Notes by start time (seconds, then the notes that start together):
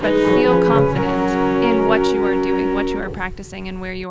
0.00 G#3 D#4 G#4 B4
0.27 F#3
0.48 F3 C#4
0.71 C#3
0.94 F#3 F#4 A#4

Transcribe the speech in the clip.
but feel confident in what you are doing, what you are practicing, and where you